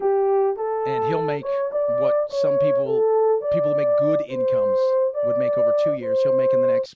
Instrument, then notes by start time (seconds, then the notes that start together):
horn
0.00 G4
0.56 A4
1.42 C#5
1.72 D5
2.30 C#5
2.85 A4
3.41 D5
4.28 C5
5.14 D5
6.01 C5